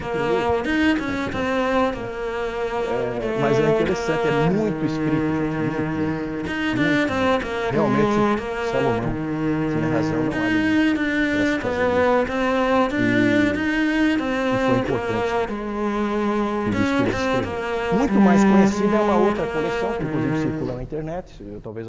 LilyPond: \new Staff \with { instrumentName = "cello" } { \time 4/4 \tempo 4 = 93 ais4 dis'8 cis'8 c'4 ais4~ | ais4 a4 ais4 dis4~ | dis2 dis'8 d'8 c'8 ais8 | gis4 ais4 dis2 |
dis'4 d'4 b4 c'4 | d'4 dis'4 c'4 ais4 | gis2 cis'8 c'8 ais4 | g4 gis4 ais4 dis4 | }